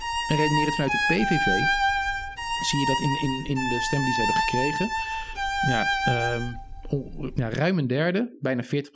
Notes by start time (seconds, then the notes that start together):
0.00 A#5
0.88 G#5
1.17 G5
2.36 A#5
3.55 A5
5.35 G5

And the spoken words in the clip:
En redenerend vanuit de PVV zie je dat in, in, in de stemmen die ze hebben gekregen. Ja, on, ja ruim een derde, bijna 40%